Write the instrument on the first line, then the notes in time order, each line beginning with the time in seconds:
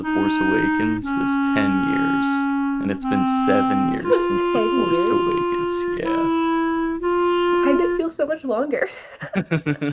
clarinet
0.00 D#4
1.01 C#4
3.00 C4
4.01 F4
6.01 E4
6.99 F4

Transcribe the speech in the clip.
The Force Awakens was ten years, and it's been seven years since 10 The Force years? Awakens. Yeah, Why did it feel so much longer?